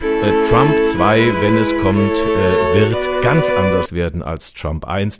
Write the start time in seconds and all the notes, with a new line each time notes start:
0.00 A3 C#4 E4 A4
0.94 G#3 E4 B4
1.93 A3 A4 C#5
2.41 F#4
2.90 B3 B4 D5